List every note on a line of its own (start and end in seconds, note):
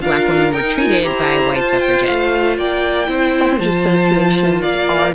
0.00 0.51 D4
0.00 0.52 F4
0.00 1.04 A#4
0.00 0.52 F5
0.52 1.03 D#4
0.52 0.79 D#4
0.52 0.76 G5
0.76 1.03 F4
0.76 1.02 G#5
1.03 1.55 E4
1.03 1.54 G4
1.03 2.58 C5
1.03 1.55 A#5
1.55 3.06 F4
1.55 2.07 F4
1.55 1.79 A5
1.79 2.05 G5
2.05 2.58 A3
2.05 2.56 F5
2.58 3.08 A#3
2.58 3.09 D5
2.58 3.58 G5
3.06 3.59 C4
3.06 3.57 E4
3.06 4.61 C5
3.58 4.62 F3
3.58 5.13 F4
3.58 4.61 A5
4.61 5.13 A#3
4.61 5.13 D5
4.61 5.12 F5